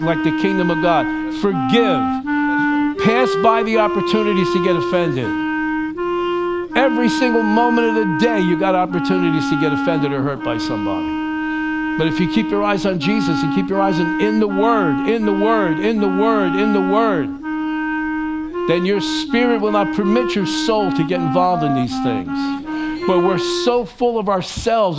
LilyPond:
\new Staff \with { instrumentName = "clarinet" } { \time 4/4 \tempo 4 = 81 dis'2 c'4 d'4 | g'4 f'2 dis'4 | f'4 dis'2. | cis'2 dis'2~ |
dis'4. cis'4 dis'4 cis'8~ | cis'8 dis'4 cis'2 dis'8~ | dis'4 f'8 dis'8 cis'8 dis'8 f'8 dis'8 | cis'8 c'8 ais8 c'8 cis'8 dis'8 f'4 | }